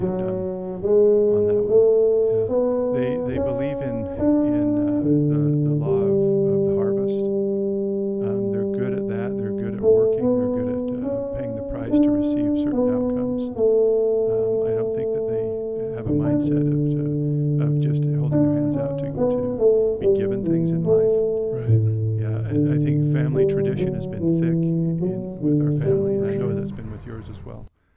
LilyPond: \new Staff \with { instrumentName = "tuba" } { \time 4/4 \tempo 4 = 72 fis4 gis4 a4 b4 | cis'4 d'4 d4 g4~ | g2.~ g8. a16~ | a16 b4 cis'4 d'4 b8.~ |
b16 a2. d16 d'16 d16~ | d2 d'8 cis'8 b8 a8 | g8 e8 a4 a,4 d4 | g8 fis8 e4 fis8 d8 g4 | }